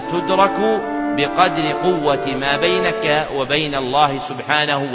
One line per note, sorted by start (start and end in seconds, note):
0.00 0.80 C#4
0.00 0.78 E4
0.00 1.20 A4
0.00 0.40 A5
0.42 0.80 G5
0.78 1.18 D4
0.78 1.62 D4
0.78 2.40 F5
1.21 1.60 E4
1.21 1.62 G4
1.60 2.42 D3
1.60 2.00 F4
1.60 2.00 A4
2.00 2.41 G4
2.00 2.40 B4
2.41 3.23 A3
2.41 3.21 A4
2.41 3.21 C#5
2.41 3.23 E5